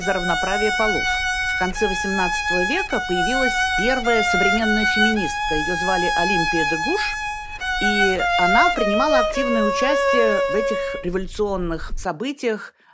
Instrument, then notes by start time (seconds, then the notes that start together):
violin
0.00 F#5
1.74 G#5
2.89 F#5
4.03 F5
4.61 F#5
5.16 G#5
7.60 F#5
8.18 F5
8.76 D#5
9.34 C#5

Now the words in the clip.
за равноправие полов. В конце XVIII века появилась первая современная феминистка. Ее звали Олимпия де Гуш. И она принимала активное участие в этих революционных событиях,